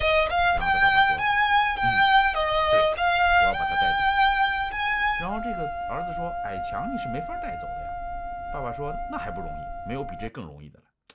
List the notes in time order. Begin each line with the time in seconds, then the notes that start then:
0.00 D#5
0.30 F5
0.60 G5
1.18 G#5
1.76 G5
2.34 D#5
2.97 F5
3.53 G5
4.71 G#5
5.28 F5